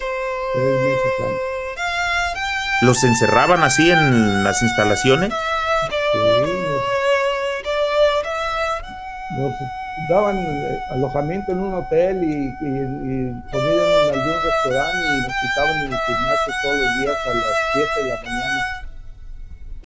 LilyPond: \new Staff \with { instrumentName = "violin" } { \time 4/4 \tempo 4 = 102 c''2. f''4 | g''4 a''4 g''4 fis''4~ | fis''4 e''4 d''4 cis''4~ | cis''4 d''4 e''4 fis''4~ |
fis''1~ | fis''2. d''4 | e''4 fis''4 g''4 e''4 | fis''4 e''2 fis''4 | }